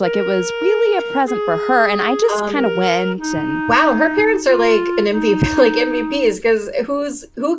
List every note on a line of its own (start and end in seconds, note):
0.00 1.24 A#4
1.24 2.52 G#4
2.53 3.17 A#4
3.17 4.44 D#4
4.44 5.08 F4
5.09 6.37 D#4